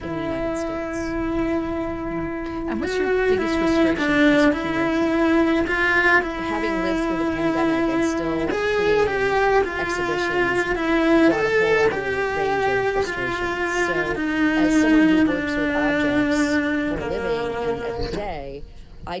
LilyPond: \new Staff \with { instrumentName = "cello" } { \time 4/4 \tempo 4 = 106 e'1~ | e'4 fis'4 e'4 d'4 | e'2 f'4 e'4~ | e'2. gis'4 |
g'4 f'2 e'4 | a'4 g'2 f'4~ | f'4 dis'2 d'4~ | d'2 ais2 | }